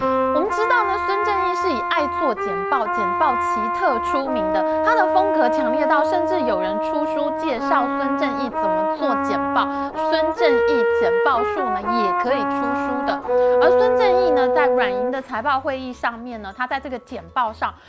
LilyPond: \new Staff \with { instrumentName = "trombone" } { \time 4/4 \tempo 4 = 127 c'4 f'2.~ | f'4 g'4 f'2~ | f'4 dis'2.~ | dis'1 |
cis'2 dis'4 cis'4~ | cis'4 dis'4 ais'2 | gis'8 fis'8 f'4 cis'2 | b1 | }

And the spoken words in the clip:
我们知道呢，孙正义是以爱做简报、简报奇特出名的。他的风格强烈到，甚至有人出书介绍孙正义怎么做简报。孙正义简报术呢，也可以出书的。而孙正义呢，在软银的财报会议上面呢，他在这个简报上